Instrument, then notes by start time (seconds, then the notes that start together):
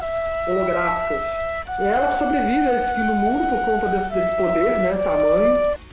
flute
0.00 E5
1.66 F#5
4.10 E5
4.93 D5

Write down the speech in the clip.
holográficas. E ela sobrevive a esse fim do mundo por conta desse, desse poder, né, tamanho,